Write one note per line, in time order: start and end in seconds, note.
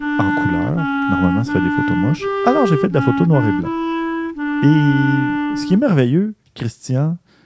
0.00 0.72 D4
0.74 1.45 C#4
1.45 2.17 D4
2.19 2.90 G4
2.90 3.26 C#4
3.29 3.61 D4
3.61 4.33 E4
4.34 5.78 D4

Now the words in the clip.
en couleur. Normalement, ça fait des photos moches. Alors, j'ai fait de la photo noir et blanc. Et ce qui est merveilleux, Christian,